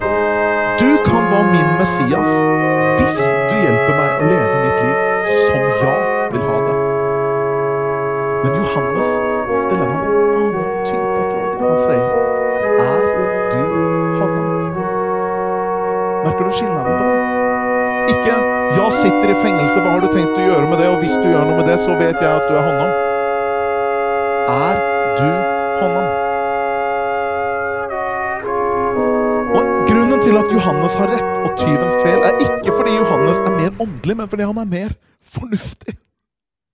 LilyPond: <<
  \new Staff \with { instrumentName = "trumpet" } { \time 4/4 \tempo 4 = 57 c''4 cis''4 dis''4 e''4 | dis''2 cis''2~ | cis''2. dis''4~ | dis''4 cis''2. |
dis''2 f''4 fis''4~ | fis''4 f''2.~ | f''2~ f''8 dis''8 cis''4~ | cis''2 dis''4 cis''4 | }
  \new Staff \with { instrumentName = "horn" } { \time 4/4 gis'2 ais'8 c''8 cis''4~ | cis''4 c''4 gis'2~ | gis'4 fis'8 gis'8 ais'4 b'4~ | b'2 ais'2 |
b'2. ais'4 | gis'4 cis''2.~ | cis''2. gis'4 | fis'8 gis'8 ais'4 b'4 ais'4 | }
  \new Staff \with { instrumentName = "trombone" } { \time 4/4 dis'4 f'4 fis'4 gis'4 | a'4 gis'8 fis'8 e'2~ | e'8 dis'8 cis'4 fis'2 | gis'2 fis'2~ |
fis'1 | dis'4 gis'2.~ | gis'2~ gis'8 fis'8 f'8 dis'8 | cis'4 fis'2 e'4 | }
  \new Staff \with { instrumentName = "tuba" } { \time 4/4 gis4 f4 dis4 cis4 | fis4 gis4 cis2 | cis'8 b8 ais8 gis8 fis4 b8 ais8 | gis8 fis8 e4 fis2 |
b2 d'4 dis'4 | c'4 cis'2.~ | cis'2.~ cis'8 b8 | ais8 gis8 fis4 b8 ais8 gis8 g8 | }
>>